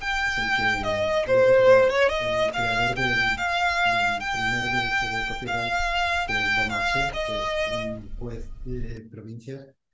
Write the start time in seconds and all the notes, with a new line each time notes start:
0.00 G5
0.83 D#5
1.27 C5
1.90 C#5
2.09 D#5
2.53 F5
2.95 G5
3.37 F5
4.19 G5
5.47 F5
6.27 G5
6.69 F5
7.13 D#5